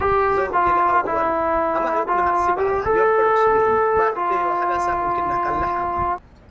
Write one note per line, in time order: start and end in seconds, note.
0.00 0.50 G4
0.53 1.04 F4
1.06 2.07 E4
2.07 2.57 F4
2.57 2.83 G4
2.84 4.14 A4
4.15 6.18 F4